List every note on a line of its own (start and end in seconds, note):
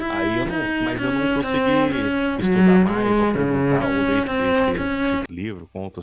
0.00 0.48 E4
0.49 0.97 D#4
0.97 1.43 C#4
1.43 1.90 C4
1.91 2.39 C#4
2.41 2.87 F#3
2.87 3.34 G#3
3.34 3.81 C#3
3.81 4.26 C#4
4.26 4.74 C4
4.77 5.25 C#4